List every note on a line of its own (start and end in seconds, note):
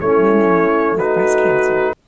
0.00 1.93 A3
0.00 0.98 C#4
0.00 0.97 E4
0.00 0.97 C#5
0.97 1.93 D#4
0.97 1.93 F#4
0.97 1.93 B4